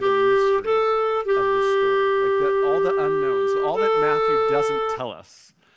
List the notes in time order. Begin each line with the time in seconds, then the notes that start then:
0.01 G4
0.64 A4
1.25 G4
3.73 A4